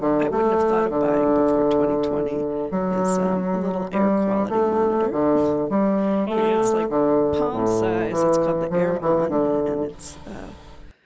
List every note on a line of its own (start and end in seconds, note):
0.00 0.30 D3
0.31 0.89 A3
0.89 2.69 D3
2.71 3.91 F#3
3.91 4.48 G3
4.48 5.08 A3
5.12 5.69 D3
5.69 6.28 G3
6.28 6.88 A3
6.89 7.49 D3
7.52 8.10 A2
8.10 8.69 E3
8.69 8.99 F3
9.00 9.28 E3
9.28 9.88 D3